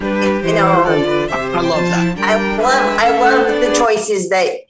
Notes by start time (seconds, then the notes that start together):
0.00 G3 D4 G4 B4
0.42 E3 E4 C5
0.85 D3 F4 A4 D5
1.05 B4
1.28 C3 G4 C5 E5
1.50 C5
1.63 G5
1.72 F3 F4 A5
1.95 E4
2.14 G3 D4 A#4 G5
2.59 G#3 B4 E5
3.01 A3 C#4 A4
3.45 B3 D4 D5
3.64 G#4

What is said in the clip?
You know, I love that. I love I love the choices that